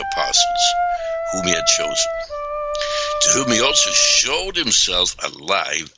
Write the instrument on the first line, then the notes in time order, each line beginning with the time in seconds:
flute
0.00 G5
0.34 F5
0.97 E5
2.28 D5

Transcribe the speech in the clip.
apostles whom he had chosen, to whom he also showed himself alive